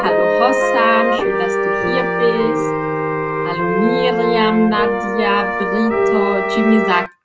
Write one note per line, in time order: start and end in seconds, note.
0.00 1.18 G#3
0.00 1.22 C5
0.00 1.19 D#5
0.06 0.60 D#4
0.60 1.18 F4
1.19 1.78 G3
1.19 3.55 G4
1.19 3.57 A#4
1.19 2.37 D5
1.81 2.38 F3
2.38 3.55 D#3
2.38 4.72 C5
3.55 4.72 F3
3.55 5.90 F4
3.55 4.73 A4
4.72 5.90 A#3
4.72 7.06 A#4
4.72 5.89 D5
5.89 7.06 G3
5.89 7.06 G4
5.89 7.06 E5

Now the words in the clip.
hallo Hossam, schön, dass du hier bist. Hallo Miriam, Nadia, Brito, Jimmy sagt